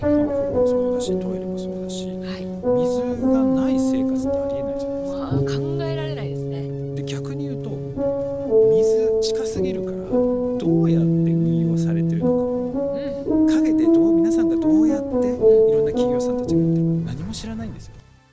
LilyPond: \new Staff \with { instrumentName = "tuba" } { \time 4/4 \tempo 4 = 113 d'8 cis'8 b4 fis2~ | fis4 b4 c'2 | cis'2 cis2~ | cis2. cis'4 |
a2 fis4 b4 | e2. b4 | cis'4 dis'4 e'4. dis'8 | cis'8 b8 a4 b4 e4 | }